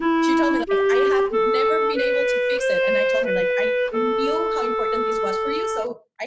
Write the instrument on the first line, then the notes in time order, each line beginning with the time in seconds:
clarinet
0.00 E4
0.67 G4
1.30 A4
1.95 B4
2.59 C5
3.25 B4
3.91 A4